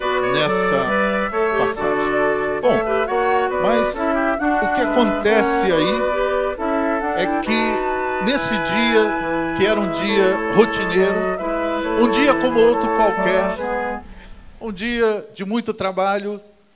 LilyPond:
<<
  \new Staff \with { instrumentName = "flute" } { \time 4/4 \tempo 4 = 137 d''2 e''2 | d''2 e''4 fis''4 | d''4 e''4 fis''4 e''4 | fis''4 d''2 e''4 |
fis''8 g''8 a''2 gis''4~ | gis''2 e''4 cis''4~ | cis''4 dis''4 e''4 cis''4 | b'4 cis''4 d''4 b'4 | }
  \new Staff \with { instrumentName = "oboe" } { \time 4/4 b'8 cis''8 d''2 cis''4 | a'2 cis''8 b'8 cis''4 | b'4 a'8 g'8 fis'4 b'4 | cis''4 b'2 a'4~ |
a'4 b'2.~ | b'2. a'4~ | a'2 b'4. a'8~ | a'8 gis'8 a'2 gis'4 | }
  \new Staff \with { instrumentName = "clarinet" } { \time 4/4 fis'4 a'4 b'4 a'8 g'8 | fis'2 a'8 g'8 fis'4~ | fis'4 e'4 d'2 | cis'4 fis'4 g'4 e'4 |
d'8 e'8 fis'2 e'4~ | e'1~ | e'4 fis'4 e'2~ | e'2 a4 b4 | }
  \new Staff \with { instrumentName = "bassoon" } { \time 4/4 b4 fis4 g4 a4 | d2 a4 ais4 | b4 cis'4 d'4 gis4 | ais4 b2 cis'4 |
d'4 dis'2 e'4~ | e'4 e4 gis4 a4~ | a8 gis8 fis4 gis4 a4 | e4 a4 fis4 gis4 | }
>>